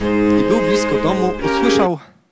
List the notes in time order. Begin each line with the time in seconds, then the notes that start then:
0.00 G#2 D#4 G#4 C5
0.45 G#3
1.39 A#3 C#4 G4 A#4
1.65 G#4